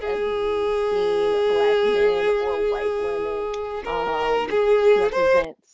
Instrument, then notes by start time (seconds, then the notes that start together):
violin
0.00 G#4
3.84 A#4
4.50 G#4
5.12 C5